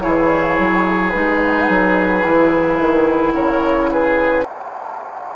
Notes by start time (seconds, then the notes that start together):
0.00 E3 E4 G#4 C#5
0.58 F#3
1.09 G#3 D#4 B4
1.69 F#3
2.22 E3 E4
2.79 D#3
3.34 C#3 A#4 C#5
3.91 G#4 B4